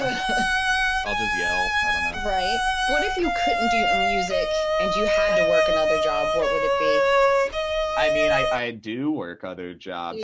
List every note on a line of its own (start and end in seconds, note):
0.00 1.05 F#5
1.05 2.12 G#5
2.13 3.20 F#5
3.23 4.30 F5
4.30 6.42 D#5
6.42 7.49 C#5
7.52 8.59 D#5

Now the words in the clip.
I'll just yell. I don't know. Right. What if you couldn't do music and you had to work another job? What would it be? I mean, I, I do work other jobs.